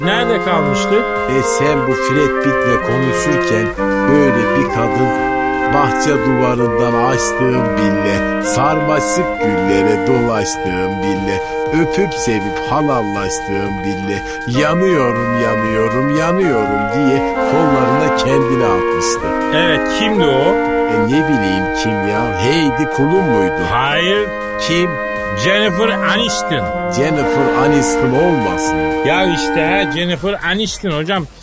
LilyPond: <<
  \new Staff \with { instrumentName = "trumpet" } { \time 4/4 \tempo 4 = 64 f''2 c''8 d''8 dis''4 | d''4 c''2 d''4 | dis''4 f''2 g''4~ | g''2.~ g''8 dis''8~ |
dis''4. f''2 cis''8~ | cis''8 dis''4 f''4 g''4.~ | g''4. dis''2~ dis''8 | f''2 g''2 | }
  \new Staff \with { instrumentName = "flute" } { \time 4/4 c''1 | b'4 g'4. a'8 ais'4~ | ais'4 c''4 ais'2~ | ais'2.~ ais'8 c''8~ |
c''4. gis'8 ais'8 c''4 ais'8~ | ais'4 gis'8 ais'2~ ais'8~ | ais'4. c''2~ c''8~ | c''4 ais'2. | }
  \new Staff \with { instrumentName = "clarinet" } { \time 4/4 gis'2 g'4 gis'8 f'8 | d'8 dis'16 f'16 dis'2 f'4 | dis'2 d'4 dis'4~ | dis'1~ |
dis'4. cis'4 c'4 f'8~ | f'8 dis'4 d'4 dis'4.~ | dis'1~ | dis'4 d'4 dis'4 d'4 | }
  \new Staff \with { instrumentName = "bassoon" } { \time 4/4 f8 g8 gis8 ais8 c'4 f4 | g4 c4 c'4 ais8 gis8 | g4 gis4 ais4 dis4~ | dis2.~ dis8 gis8~ |
gis4. cis'4 a4 ais8~ | ais8 c'4 ais4 dis'4.~ | dis'8 dis4 gis2 g8 | gis8 f8 ais4 dis2 | }
>>